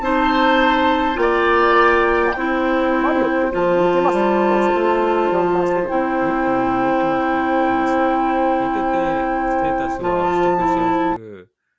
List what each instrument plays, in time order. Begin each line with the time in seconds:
0.00 bassoon C4, clarinet D#4, oboe C5, flute A5
1.14 bassoon A#3, clarinet F4, oboe D5, flute G5
2.35 bassoon C4, clarinet E4, oboe C5
3.51 bassoon F3, clarinet F4, flute A5
4.12 bassoon G3
4.74 bassoon A3
5.30 bassoon F3
5.88 bassoon C4, clarinet E4, flute G5
10.00 bassoon F3, clarinet F4, flute A5
10.57 clarinet E4